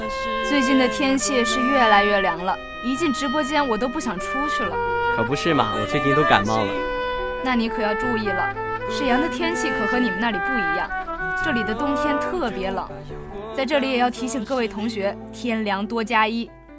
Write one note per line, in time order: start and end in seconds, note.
0.00 1.18 C5
1.19 2.37 D5
2.37 4.14 D#5
4.16 4.71 D5
4.71 5.30 A#4
5.30 5.88 D#5
5.88 6.45 D5
6.45 7.63 B4
7.67 8.24 A4
8.24 8.53 G4
8.54 8.79 A4
8.79 9.38 B4
9.40 10.28 A4
10.30 10.88 G4
10.88 11.03 F#4
11.06 11.17 E4
11.17 11.75 F#4
11.76 12.35 D4